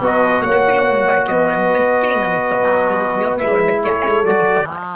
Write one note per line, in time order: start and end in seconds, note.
0.00 0.42 B3
0.00 3.40 F#4
0.00 0.42 B4
0.00 0.42 D#5
0.42 1.29 A#3
0.42 1.27 C#5
0.42 1.27 F#5
1.27 3.41 B3
1.27 3.83 B4
1.27 3.38 D#5
3.38 3.84 G#3
3.38 4.25 E4
3.38 3.80 E5
3.83 4.04 A3
3.83 4.66 A4
3.83 4.25 C#5
4.04 4.23 G#3
4.23 4.65 F#3
4.23 4.66 F#4
4.23 4.66 D5